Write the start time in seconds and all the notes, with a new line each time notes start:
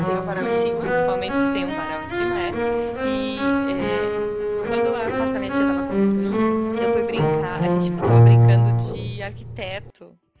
0.00 F#3
0.41 A#3
0.86 B3
1.28 C#4
1.68 D#4
2.10 F4
2.53 A#3
2.95 C4
3.37 C#4
3.80 G#3
4.65 A#3
5.09 C4
5.49 C#4
5.89 G3
6.32 A3
6.74 A#3
7.18 D#3
7.58 F3
8.06 A#2